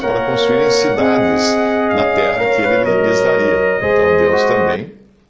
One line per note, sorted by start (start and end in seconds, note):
0.00 0.98 A#3
0.00 0.96 A#4
0.00 0.95 C#5
0.00 1.89 F#5
0.95 1.93 C4
0.95 2.38 G#4
0.95 2.38 D#5
1.89 2.86 C#4
1.89 2.84 F5
2.38 2.62 A#4
2.38 3.82 C#5
2.63 2.85 B4
2.85 3.81 F#3
2.85 3.80 A#4
2.85 4.75 D#5
3.81 4.76 G#3
3.81 4.28 G#4
3.81 4.76 C5
4.31 4.76 F#4